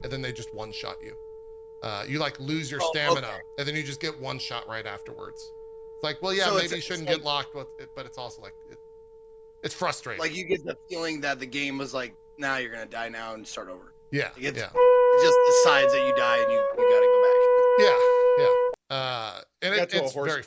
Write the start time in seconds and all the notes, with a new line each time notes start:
0.00 A4
14.74 B4
15.73 C#5
16.76 B4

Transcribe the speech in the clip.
and then they just one shot you. Uh, you like lose your Oh, stamina okay. and then you just get one shot right afterwards. It's like, well, yeah, So maybe you shouldn't like- get locked, but it, but it's also like it, it's frustrating. Like you get the feeling that the game was like, now you're gonna die now and start over. yeah, Like, yeah, It just decides that you die and you you got to go back. yeah, yeah. Uh, and it, it's very boss.